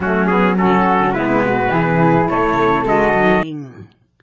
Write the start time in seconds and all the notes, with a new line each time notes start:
0.00 F#3 A3 C#4 F#4
0.26 B3 G#4
0.56 C#4 F#4 A4
1.12 G#3 B3 E4 B4
1.45 F#4
1.70 E3 E4 G#4
2.28 A3 A4 C#5
2.85 G#3 F#4 D#5
3.13 F#3